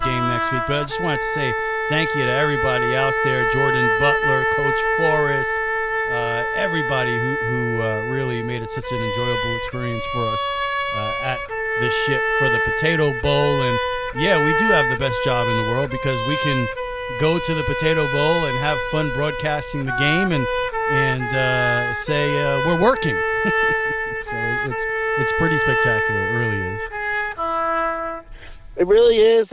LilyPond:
\new Staff \with { instrumentName = "oboe" } { \time 4/4 \tempo 4 = 68 e'4 a'2.~ | a'1~ | a'2 b'4 cis''4~ | cis''4 a'2 b'4 |
a'4 b'4 c''4 b'4~ | b'2~ b'8 fis'8 b'8 a'8 | gis'4 b'4 a'4. gis'8 | a'2~ a'8 gis'8 e'4 | }